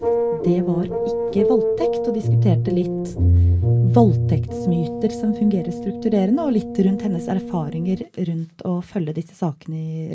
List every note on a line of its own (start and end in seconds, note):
0.01 0.44 A#3
0.44 0.88 F3
0.90 1.35 A#3
1.36 1.78 A3
1.78 2.22 A#3
2.22 2.65 A#2
2.65 3.10 F3
3.16 3.61 F2
3.61 4.48 A#2
4.48 8.04 A#3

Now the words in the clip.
'Det var ikke voldtekt', og diskuterte litt voldtektsmyter som fungerer strukturerende, og litt rundt hennes erfaringer rundt å følge disse sakene i